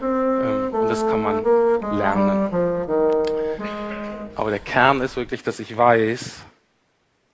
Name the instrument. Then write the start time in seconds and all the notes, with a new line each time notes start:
bassoon
0.00 C4
0.71 A3
1.43 A#3
1.81 G#3
2.13 G3
2.50 F3
2.86 D#3
3.57 G#3